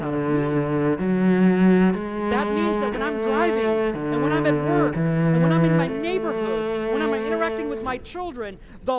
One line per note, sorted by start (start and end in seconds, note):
0.00 0.98 D3
0.98 1.94 F#3
1.94 2.92 G#3
2.96 3.93 A3
3.93 4.92 D3
4.95 5.87 E3
5.87 7.84 A3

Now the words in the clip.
out of me. That means that when I'm driving and when I'm at work and when I'm in my neighborhood and when I'm interacting with my children, the